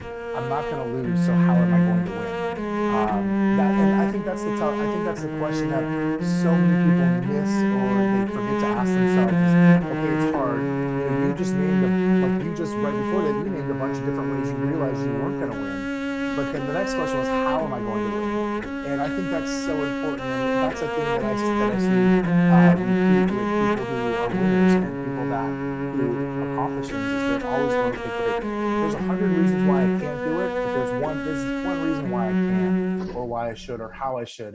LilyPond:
\new Staff \with { instrumentName = "cello" } { \time 4/4 \tempo 4 = 58 ais4 f4 ais8 gis8 g4 | gis4 dis4 f4 g4 | gis8 fis8 f8 dis8 cis4 fis4 | gis4 cis2 cis'4 |
c'4 gis4 cis'4. c'8 | ais8 gis8 fis8 f8 fis8 gis8 ais8 fis8 | cis2 cis'8 b8 ais8 gis8 | fis4 b4 cis'4 fis4 | }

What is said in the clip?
"I'm not going to lose, so how am I going to win?" Um, that, and I think that's the tough. I think that's the question that so many people miss or they forget to ask themselves is okay it's hard. You know you just named a like you just right before that you named a bunch of different ways you realized you weren't going to win but then the next question was how am i going to win? And i think that's so important and that's a theme that i that i see uh, repeat with people who are winners and people that who accomplish things is they're always going okay great. Here's a hundred reasons why i can't do it but there's one there's this one reason why i can or why i should or how i should.